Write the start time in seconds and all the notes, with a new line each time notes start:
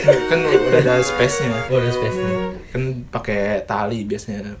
0.00 D#4 F#4 A#4 F#5
0.45 C5
0.85 C#4 G#4 C#5 F5
1.04 B3
1.27 A#3 A#4 F#5
1.49 G#4 F5
1.70 B3 F#4 B4 D#5
2.10 F#3 C#5
2.33 A#4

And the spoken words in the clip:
kan udah ada space-nya. Oh ada space-nya. Kan pakai tali biasanya.